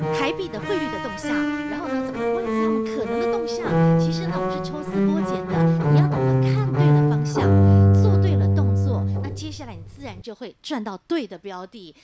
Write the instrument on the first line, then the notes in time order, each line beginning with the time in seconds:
double bass
0.00 D#3
0.62 D#4
1.22 D4
1.83 C4
2.15 A#3
2.45 A3
3.04 A#3
3.68 E3
4.29 F#3
4.91 G3
5.20 F#3
5.52 E3
5.83 D3
6.14 C3
6.75 D3
7.38 G2